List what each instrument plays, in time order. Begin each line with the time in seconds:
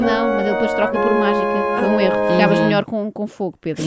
0.00 tuba A#3, trombone C#4, horn C#5, trumpet F#5
0.47 trombone D#4
0.90 tuba G#3, trombone F4, trumpet G#5
1.79 trombone D#4, horn C5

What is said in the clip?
Não, mas ele depois troca por mágica. Foi Ah. um erro. Ficavas Uhum. melhor com, com fogo, Pedro.